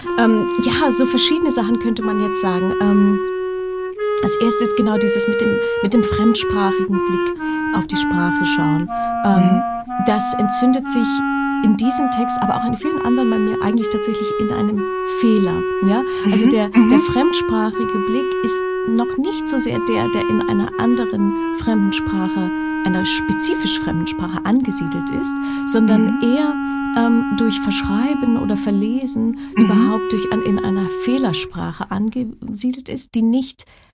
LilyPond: \new Staff \with { instrumentName = "clarinet" } { \time 4/4 \tempo 4 = 61 f'2 fis'2 | gis'4 ais'4 gis'8 fis'8 f'8 dis'8 | d'4 ais4 b4 cis'4 | b4 fis'4 gis'4 fis'4~ |
fis'4 f'4 fis'4. dis'8 | f'4 fis'8 e'8 dis'2~ | dis'4 cis'2.~ | cis'2 fis'2 | }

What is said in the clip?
Ähm, ja, so verschiedene Sachen könnte man jetzt sagen. Ähm, als erstes genau dieses mit dem, mit dem fremdsprachigen Blick auf die Sprache schauen. Ähm, mhm. Das entzündet sich in diesem Text, aber auch in vielen anderen bei mir eigentlich tatsächlich in einem Fehler. Ja, also mhm, der, der mhm. fremdsprachige Blick ist noch nicht so sehr der, der in einer anderen fremden Sprache, einer spezifisch fremden Sprache angesiedelt ist, sondern mhm. eher ähm, durch Verschreiben oder Verlesen mhm. überhaupt durch an, in einer Fehlersprache angesiedelt ist, die nicht